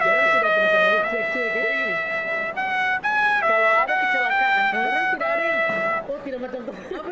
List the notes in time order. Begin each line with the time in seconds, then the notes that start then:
0.00 E5
0.43 D#5
1.03 E5
2.55 F#5
3.02 G#5
3.41 E5
3.87 F#5
4.30 G5
4.73 F#5
5.19 E5